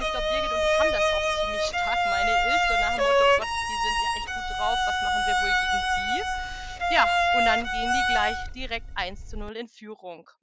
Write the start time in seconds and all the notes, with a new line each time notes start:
0.00 D#5
1.72 F5
2.98 C#5
3.41 A#5
4.27 F#5
6.79 F5
7.64 F#5